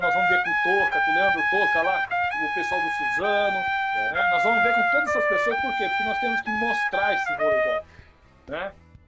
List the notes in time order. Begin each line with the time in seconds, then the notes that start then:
0.00 F5
0.44 G#5
0.91 G5
1.37 G#5
1.83 G5
2.10 F5
2.30 G#5
3.23 G5
4.14 F5
5.06 D5
5.50 G5
6.45 G#5
6.92 G5
7.26 F5
7.38 D#5